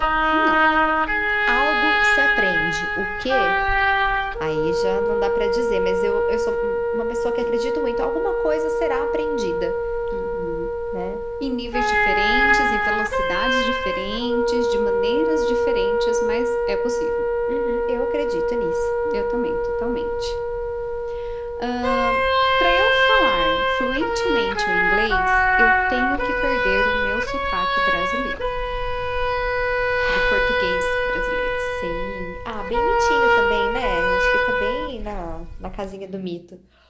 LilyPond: \new Staff \with { instrumentName = "oboe" } { \time 4/4 \tempo 4 = 55 dis'4 gis'2 g'4 | ais'1~ | ais'2~ ais'8. gis'4~ gis'16 | c''4 ais'2.~ |
ais'1 | c''2 ais'8 gis'8 fis'4 | b'4 cis''4 b'2~ | b'2 ais'4 b'4 | }